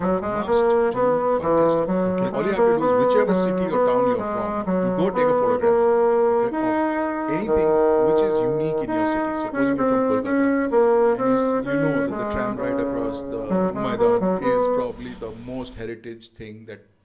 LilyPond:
\new Staff \with { instrumentName = "bassoon" } { \time 4/4 \tempo 4 = 129 fis8 gis8 ais4 b4 e4 | fis4 gis8 ais8 b4 fis4 | b4 gis4 fis4 b4 | ais2 dis'2 |
dis2. dis'4~ | dis'8 cis'8 c'4 cis'4 ais4 | c'4 cis'4 gis4 cis4~ | cis4 fis8 gis8 ais8 fis8 b4 | }